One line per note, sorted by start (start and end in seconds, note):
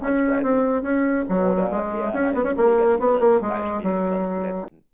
0.00 0.42 C#4
0.42 0.82 C4
0.82 1.25 C#4
1.29 1.70 F#3
1.70 2.12 G#3
2.13 2.34 C#4
2.34 2.44 B3
2.44 2.54 C#4
2.57 2.99 A#3
2.99 3.20 B3
3.20 3.41 A#3
3.41 3.82 G#3
3.82 4.68 F#3